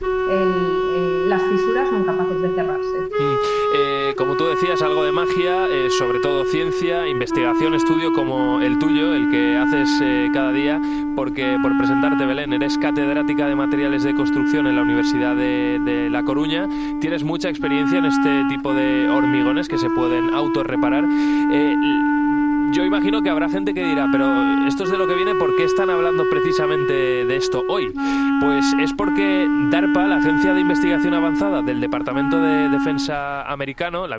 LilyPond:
\new Staff \with { instrumentName = "clarinet" } { \time 4/4 \tempo 4 = 58 fis'2. gis'4 | fis'2. e'4 | d'2. cis'4 | d'1~ |
d'4 cis'4 d'4 e'4 | d'2. cis'4 | fis'2. cis'4 | d'2. cis'4 | }